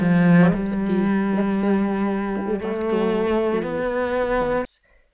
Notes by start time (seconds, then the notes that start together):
0.00 F3
0.53 G3
2.60 A3
3.62 B3